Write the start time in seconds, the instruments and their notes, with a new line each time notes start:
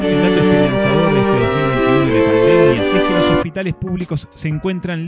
0.00 cello F#3, viola D4, violin A4 D5
0.69 cello G3, viola G4, violin A#4
1.38 cello C4, violin E5
1.73 viola E4, violin G4
2.06 cello A3, violin A4 C5
2.41 viola F4
2.75 cello B3, viola D4, violin G4 D5
3.10 violin F4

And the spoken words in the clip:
El dato esperanzador de este 2021 de pandemia es que los hospitales públicos se encuentran